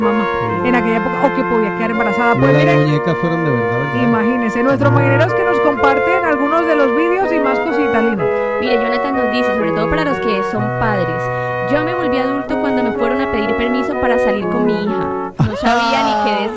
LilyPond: <<
  \new Staff \with { instrumentName = "trumpet" } { \time 4/4 \tempo 4 = 125 cis''4 c''2. | f''4 dis''4 d''2~ | d''2 ais'4 d''4 | f''4 d''2 dis''8 f''8 |
fis''4 e''2 dis''4 | cis''2 dis''2~ | dis''2 fis''4 e''4~ | e''4 dis''4 cis''8 b'8 a'4 | }
  \new Staff \with { instrumentName = "horn" } { \time 4/4 ais'4~ ais'16 a'2~ a'8. | ais'4 c''4 ais'2~ | ais'2 f'4 ais'4 | c''4 ais'2 gis'4 |
ais'4 b'4 cis''4 b'4~ | b'4 ais'4 b'2~ | b'2 gis'2 | fis'2 gis'4 fis'4 | }
  \new Staff \with { instrumentName = "trombone" } { \time 4/4 f'1~ | f'1~ | f'2 d'4 f'4~ | f'2. dis'4 |
cis'4 gis'4 fis'2 | gis'4 fis'2.~ | fis'2 dis'4 cis'4~ | cis'4 b4 gis4 cis'4 | }
  \new Staff \with { instrumentName = "tuba" } { \time 4/4 ais4 f2. | cis'4 a4 ais2~ | ais2 ais,4 ais4 | a4 ais2 b4 |
ais4 gis4 ais4 b4 | e4 fis4 b,2~ | b,4 b4 c'4 cis'4 | ais4 b4 f4 fis4 | }
>>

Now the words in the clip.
mamá Mm. en aquella época o que podía quedar embarazada. Las Pues mire, muñecas fueron de verdad, ¿verdad? imagínense, nuestros mañaneros que nos comparten algunos de los vídeos y más cositas, Lina. Mire, Jonathan nos dice, sobre todo para los que son padres, yo me volví adulto cuando me fueron a pedir permiso para salir con mi hija. No sabía ni qué